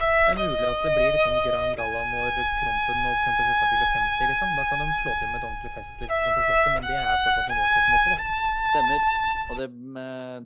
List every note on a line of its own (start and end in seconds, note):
0.00 0.35 E5
0.36 1.76 D#5
1.77 6.09 G#5
6.09 6.78 E5
6.82 7.49 F#5
7.49 8.18 G#5
8.18 9.57 A5